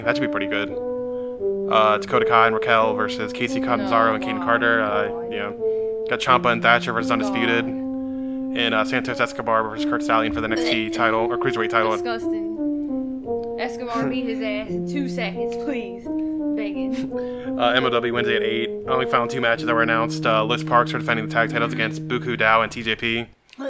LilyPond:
\new Staff \with { instrumentName = "tuba" } { \time 4/4 \tempo 4 = 86 d'4 b4 g4 a4 | b4 c'2 ais4 | a4 f4 c'2~ | c'4 cis'4 d'4 e'4 |
f'4. e'8 d'8 c'8 ais4 | c'4 f4 ais4 dis'8 d'8 | c'8 b8 c'8 ais8 gis4 ais4 | dis1 | }